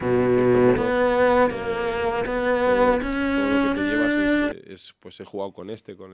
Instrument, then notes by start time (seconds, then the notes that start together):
cello
0.01 B2
0.77 B3
1.50 A#3
2.25 B3
3.02 C#4
3.76 D4